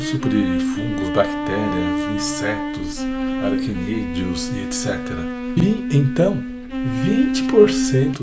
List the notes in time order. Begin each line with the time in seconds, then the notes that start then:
0.00 D#4
0.19 C4
0.74 D4
2.95 C4
3.73 B3
6.69 C4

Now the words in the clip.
tipo de fungos, bactérias, insetos, aracnídeos e etc. E então, 20%